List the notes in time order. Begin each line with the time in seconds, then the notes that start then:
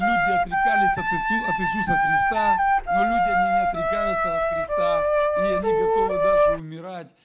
0.00 F5
0.50 G5
0.95 A5
1.86 G5
2.34 A5
2.57 G5
2.86 F5
3.73 E5
4.68 D5
5.62 A4
6.08 D5